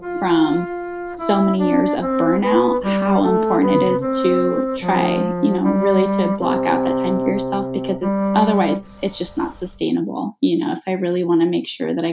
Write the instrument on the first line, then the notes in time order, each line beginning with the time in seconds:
bassoon
0.00 F4
1.17 E4
1.58 D4
2.00 C4
2.40 B3
2.82 G3
3.21 A3
3.60 B3
4.00 C4
4.81 F3
5.62 G3
6.38 C3
8.00 G3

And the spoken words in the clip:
from so many years of burnout how important it is mm-hmm. to try you know really to block out that time for yourself because it's, otherwise it's just not sustainable you know if i really want to make sure that i